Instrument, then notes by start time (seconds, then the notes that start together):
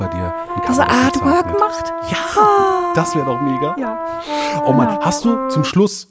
trombone
0.00 E4
0.48 F4
1.39 E4
2.35 F4
3.80 E4
4.26 D4
5.23 C4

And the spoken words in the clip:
er dir ein Cover er dafür Artwork zeichnet. macht? Ja, das wäre doch mega. Ja. Oh Mann, Genau. hast du zum Schluss